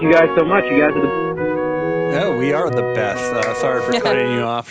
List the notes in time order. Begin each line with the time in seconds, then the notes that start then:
0.00 A#3 D#4 F#4 C#5
0.22 C#4
0.46 B3 D#5
0.66 B3
0.88 F#3 A#3 C#5
1.12 E3
1.36 D#3 B3 B4
1.55 C#5
1.77 E3 G#4
2.22 F#3 A#3 F#4
2.67 B2 B3 D#5
3.12 B3 F#4 B4
3.56 A#3
4.00 G#3 G#4 B4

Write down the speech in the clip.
you guys so much. You guys are the Oh, we are the best. Uh, sorry for cutting you off